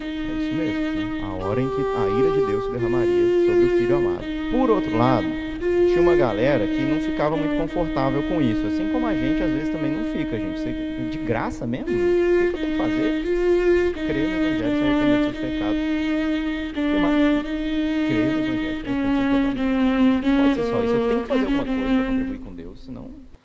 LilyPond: \new Staff \with { instrumentName = "viola" } { \time 4/4 \tempo 4 = 86 dis'2 g'2 | f'2 dis'2 | f'4 dis'4. d'8 dis'4~ | dis'1~ |
dis'4 f'4 dis'4 f'4 | dis'4 d'4 dis'2 | d'4 dis'2 cis'4 | c'4 cis'8 ais4 c'16 cis'16 c'4 | }